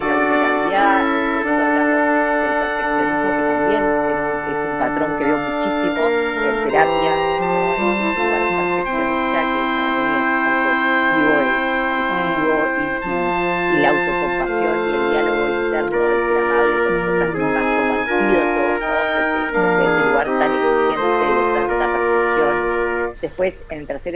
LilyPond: <<
  \new Staff \with { instrumentName = "oboe" } { \time 4/4 \tempo 4 = 83 d''4 e''4 fis''2~ | fis''2.~ fis''16 f''8.~ | f''4~ f''16 ais''4 a''4.~ a''16~ | a''16 g''2.~ g''8.~ |
g''2 a''2 | f''2 d''2 | gis''2 g''4 f''4 | dis''2 d''2 | }
  \new Staff \with { instrumentName = "trumpet" } { \time 4/4 a'1~ | a'1~ | a'16 ais'4 c''2~ c''8.~ | c''1~ |
c''1~ | c''2 ais'2 | gis'4 ais'2~ ais'8 gis'8 | g'4 c''4 ais'2 | }
  \new Staff \with { instrumentName = "saxophone" } { \time 4/4 fis'4 e'4 d'2~ | d'1~ | d'4~ d'16 g'4. f'16 e'16 f'8.~ | f'16 e'2.~ e'8.~ |
e'2 f'2~ | f'1 | dis'4 f'4 dis'4 d'4 | dis'4 f'2. | }
  \new Staff \with { instrumentName = "bassoon" } { \time 4/4 d'4 cis'4 d'2 | d2.~ d16 d'8.~ | d'16 ais8 a8 e4 f8 g8 a8 f16~ | f16 c'2.~ c'8.~ |
c'2 f2 | a2 ais2 | c'4 d'4 dis'4 ais4 | c'8 ais8 a4 ais2 | }
>>